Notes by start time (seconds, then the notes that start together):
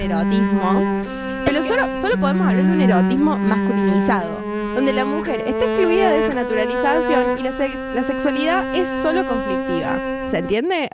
0.00 G3
1.05 C4
2.11 F#3
3.16 G3
4.20 G#3
5.26 A3
6.32 B3
7.37 C4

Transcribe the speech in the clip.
erotismo. Pero solo, solo podemos hablar de un erotismo masculinizado, donde la mujer está excluida de esa naturalización y la, se- la sexualidad es solo conflictiva. ¿Se entiende?